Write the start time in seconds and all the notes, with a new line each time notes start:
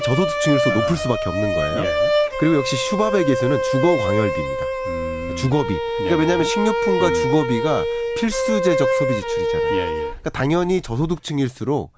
0.00 D5
0.96 D#5
1.83 D5
2.30 C5
5.50 A#4
8.30 C5
9.21 A#4